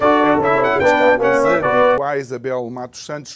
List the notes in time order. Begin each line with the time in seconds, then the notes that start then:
0.00 D4 F#4 A4 D5
0.38 C#4 E4 E5
0.63 F#5
0.79 B3 D4 B4 G5
1.18 A#3 C#4 C#5 F#5
1.44 E5
1.61 B3 F#4 B4 D5